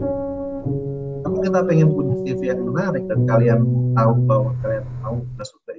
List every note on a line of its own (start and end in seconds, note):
0.00 0.63 C#4
0.65 1.25 C#3
1.25 3.15 F#3
3.15 4.41 B2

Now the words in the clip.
Kalau kita pengen punya CV yang menarik dan kalian tahu bahwa kalian mau masuk ke